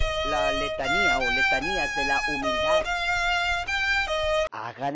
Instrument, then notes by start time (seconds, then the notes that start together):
violin
0.00 D#5
0.83 F5
1.20 G5
1.61 G#5
2.42 D#5
2.84 F5
3.67 G5
4.07 D#5